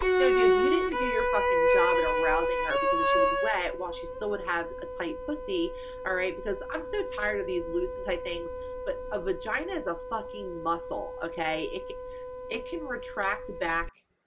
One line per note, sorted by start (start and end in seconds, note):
0.01 0.91 F#4
0.91 2.69 B4
2.69 3.56 C#5
3.56 13.86 B4